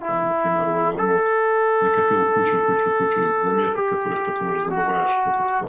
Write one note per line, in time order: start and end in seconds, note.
0.00 0.94 E4
0.98 3.75 A4
3.75 4.69 G4
4.70 5.63 F#4